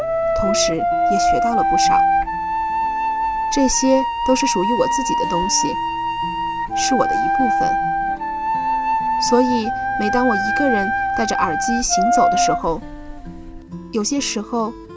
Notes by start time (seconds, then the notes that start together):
0.00 E5
0.76 F5
1.50 G5
2.24 A5
3.71 A#5
6.69 G5
8.19 A5
9.63 G5
11.88 F5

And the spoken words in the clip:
同时也学到了不少。这些都是属于我自己的东西，是我的一部分。所以，每当我一个人戴着耳机行走的时候，有些时候